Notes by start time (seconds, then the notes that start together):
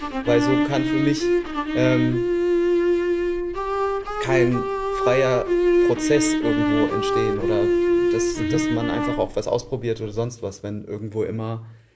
0.00 D4
0.10 C4
0.25 D4
0.69 D#4
1.20 F4
1.46 D#4
1.54 D4
1.65 D#4
2.11 F4
3.54 G4
4.05 G#4
4.27 F4
4.52 G4
5.46 F4
5.96 D#4
6.42 D4
6.89 G4
7.41 F4
8.35 D#4
8.79 D4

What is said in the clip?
Weil so kann für mich ähm, kein freier Prozess irgendwo entstehen oder dass, dass man einfach auch was ausprobiert oder sonst was, wenn irgendwo immer